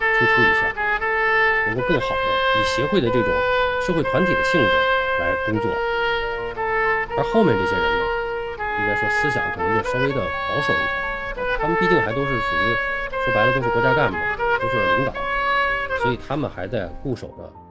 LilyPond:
\new Staff \with { instrumentName = "oboe" } { \time 4/4 \tempo 4 = 119 a'4. gis'8 a'4. b'8 | c''2 b'2 | c''2. ais'4~ | ais'4 a'4 ais'2~ |
ais'4 gis'2 a'8 b'8 | cis''2~ cis''8 b'8 a'4 | cis''2 c''4 ais'4 | gis'8 ais'8 c''4 cis''4. c''16 ais'16 | }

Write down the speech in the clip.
突出一下，能够更好的以协会的这种社会团体的性质来工作，而后面这些人呢，应该说思想可能就稍微的保守一点啊，他们毕竟还都是属于说白了都是国家干部，都是领导，所以他们还在固守着